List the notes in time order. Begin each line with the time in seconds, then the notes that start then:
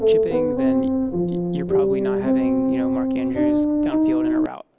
0.00 A3
0.30 B3
0.56 C4
1.12 F3
1.68 G3
2.23 C4
3.35 D4
3.89 D#4